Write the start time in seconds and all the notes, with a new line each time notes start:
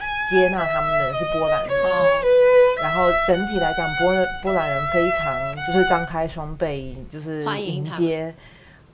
0.00 G#5
0.57 E5
1.11 D#5
1.68 C#5
2.22 B4
2.76 E5
3.33 F#5
4.46 E5
5.55 F#5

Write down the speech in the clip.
接纳他们的人是波兰人。哦。然后整体来讲，波波兰人非常就是张开双臂，就是迎接，